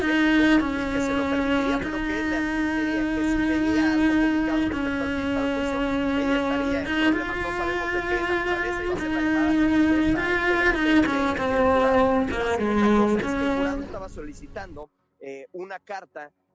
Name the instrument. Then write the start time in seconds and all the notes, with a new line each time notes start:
cello
0.00 D#4
0.60 C#4
1.83 D#4
4.72 C#4
6.85 D#4
7.12 F4
8.99 D#4
10.16 F4
10.74 D#4
11.06 C#4
11.37 C4
12.31 A#3
12.58 G#3
13.22 C#4